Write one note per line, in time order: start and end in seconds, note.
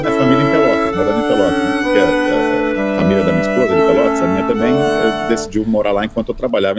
0.00 0.93 C#4
0.00 0.91 E4
0.00 1.84 A4
0.00 0.92 E5
0.92 1.38 D4
0.92 3.66 D4
0.92 2.74 F#5
1.38 1.82 C#4
1.82 2.28 B3
1.82 3.66 B4
2.30 2.75 A3
2.75 3.66 G3
2.75 4.54 E5
3.66 4.56 A3
3.66 4.56 C#4
3.66 5.50 A4
4.54 5.47 D3
4.54 5.47 A3
4.54 5.45 F#5